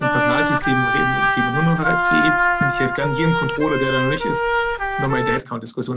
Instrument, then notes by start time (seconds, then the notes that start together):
oboe
0.00 D4
0.61 G4
1.81 F4
2.99 A#4
3.59 C5
4.19 A#4
4.78 G4
5.08 A4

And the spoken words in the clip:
In Personalsystemen reden, gehen wir nur noch nach FTE. Und ich helfe gerne jedem Controller, der da noch nicht ist, nochmal in der Headcount-Diskussion.